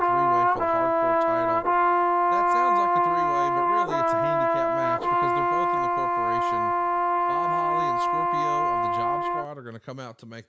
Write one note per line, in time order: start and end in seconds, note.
0.00 0.56 F4
0.59 1.65 E4
1.65 3.87 F4
3.89 5.01 E4
5.01 9.45 F4